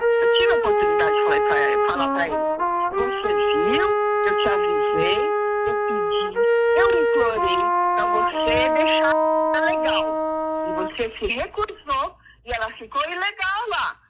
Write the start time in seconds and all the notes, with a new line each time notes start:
0.00 A#4
0.64 G#4
1.94 C#4
2.29 D#4
2.58 F4
2.92 G4
3.23 G#4
6.35 A#4
7.35 F4
8.32 D#4